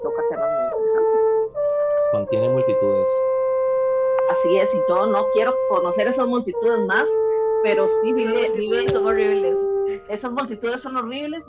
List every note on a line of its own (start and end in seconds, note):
0.00 0.34 A#4
0.34 0.72 E5
0.72 1.49 A4
1.54 2.27 D5
2.27 6.50 C5
6.52 6.89 A#4
6.89 8.62 A4
8.66 10.00 G4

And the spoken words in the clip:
toca temas muy interesantes. Contiene multitudes. Así es, y yo no quiero conocer esas multitudes más, pero sí vive, vive, son horribles. Esas multitudes son horribles